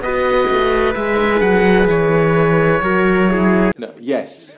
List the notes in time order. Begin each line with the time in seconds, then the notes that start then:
0.00 B3 F#4 B4 D#5
0.47 A3
0.94 G#3 G#4 E5
1.40 F#3 F#5
1.87 E3 C#5
2.81 F#3 F#4 A#4
3.28 E4 G#4